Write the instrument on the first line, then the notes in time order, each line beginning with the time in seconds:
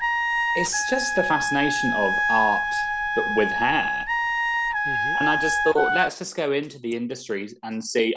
clarinet
0.00 A#5
0.71 G#5
4.06 A#5
4.73 G#5
5.74 F#5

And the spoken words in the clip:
it's just the fascination of art, but with hair. Mm-hmm. And I just thought, let's just go into the industry and see.